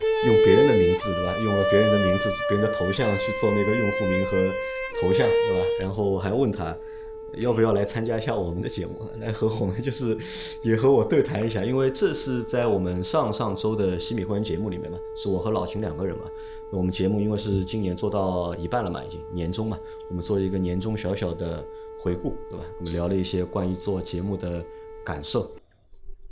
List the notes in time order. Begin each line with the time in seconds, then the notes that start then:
0.00 A4
1.00 D5
2.97 C5
4.92 A#4
5.90 A4